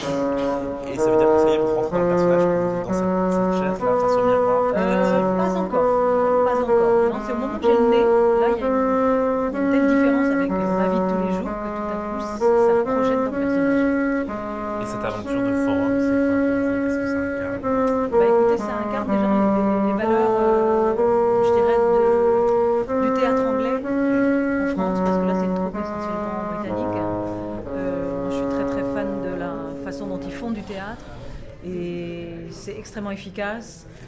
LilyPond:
\new Staff \with { instrumentName = "bassoon" } { \time 4/4 \tempo 4 = 63 cis4 dis4 f4 fis4 | b4 fis4 b4 ais8 gis8 | ais4 c'4 cis'4 fis4 | gis4 ais8 c'8 cis'4 gis4 |
cis'2~ cis'8 c'8 ais8 gis8 | g4 a4 ais2 | c'4 cis'4 fis4 gis4 | gis,4 cis2. | }